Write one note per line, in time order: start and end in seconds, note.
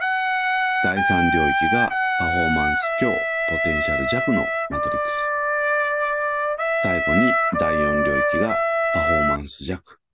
0.00 0.94 F#5
0.95 1.89 G5
1.90 2.82 F#5
2.82 4.70 E5
4.71 6.58 D5
6.58 7.52 E5
7.54 8.48 D5
8.48 9.36 E5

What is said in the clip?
第三領域がパフォーマンス強、ポテンシャル弱のマトリックス。最後に第四領域がパフォーマンス弱、